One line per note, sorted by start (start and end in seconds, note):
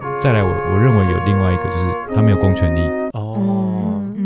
0.00 1.03 C#3
0.00 2.09 F4
0.00 1.05 G#4
0.00 2.07 C#5
1.03 2.06 A#3
1.03 2.04 A#4
2.04 3.11 C4
2.04 3.11 D#4
2.04 2.55 G#4
2.04 3.11 D#5
2.59 3.11 F#4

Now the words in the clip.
再来我我认为有另外一个就是他没有公权力。哦。